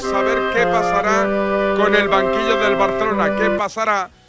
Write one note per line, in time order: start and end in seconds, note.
0.00 0.51 C4
0.00 0.52 G4
0.00 0.78 C5
0.00 0.53 D#5
0.53 1.03 F3
0.53 1.04 G#4
0.53 1.05 F5
0.78 1.04 D5
1.03 2.05 G3
1.03 3.36 G4
1.03 2.06 B4
1.03 2.06 D5
2.06 2.60 C4
2.06 3.09 C5
2.06 3.08 E5
2.60 3.08 C3
3.08 3.59 G3
3.08 3.59 B4
3.08 3.59 D5
3.36 3.59 F4